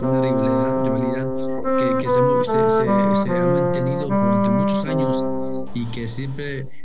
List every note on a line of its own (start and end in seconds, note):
0.00 1.62 C3
1.63 2.03 C4
2.04 2.44 B3
2.46 2.85 A3
2.85 3.25 G3
3.26 4.07 F3
4.08 4.84 G3
4.84 5.65 C3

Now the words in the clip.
una rivalidad, rivalidad que, que se, se, se, ha mantenido durante muchos años y que siempre